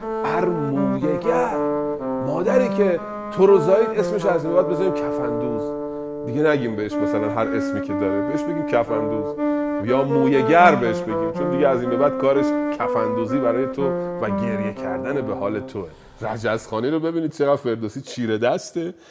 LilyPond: \new Staff \with { instrumentName = "bassoon" } { \time 4/4 \tempo 4 = 122 a4. g8 f8 e8 d4 | c4 g4 gis4 a4 | f8 e8 d2.~ | d2 d'4 cis'4 |
d'2 d4 d'4 | c'8 ais8 a8 g8 f8 e8 f4 | c'4 d'4 b4 c'4 | f4 g4 c2 | }